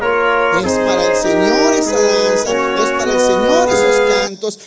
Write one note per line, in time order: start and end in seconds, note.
0.00 0.61 A#3
0.00 0.64 F4
0.00 0.61 A#4
0.00 0.62 C#5
0.62 0.93 C4
0.62 2.47 D#4
0.62 1.23 G#4
0.62 1.23 C5
0.93 1.23 C#4
1.23 1.85 D#4
1.23 1.84 G4
1.23 1.84 A#4
1.85 2.45 G#3
1.85 2.46 G#4
1.85 2.45 B4
2.45 3.03 A#3
2.45 3.09 C#4
2.45 3.68 F#4
2.45 3.06 C#5
3.03 3.65 B3
3.03 3.67 D#5
3.11 4.28 B3
3.67 4.28 G#3
3.67 4.28 G#4
3.67 4.28 F5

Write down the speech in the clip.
Es para el Señor esa danza, es para el Señor esos cantos,